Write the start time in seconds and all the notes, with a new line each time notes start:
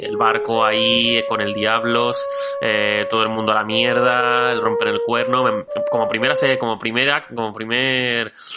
0.00 G#4
0.53 C5
1.02 C#5
3.68 C5
4.16 A#4
5.15 C5
5.67 D5
6.18 C5